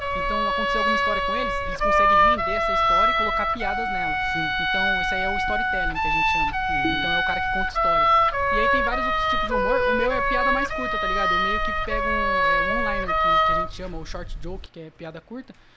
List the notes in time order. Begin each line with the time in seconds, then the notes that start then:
0.00 C#5
1.79 D5
2.37 E5
3.59 F#5
5.94 A5
6.52 F#5
7.74 E5
8.32 C#5
8.91 D#5
9.49 B4
10.09 C#5
10.69 D#5
11.88 C#5
13.06 D#5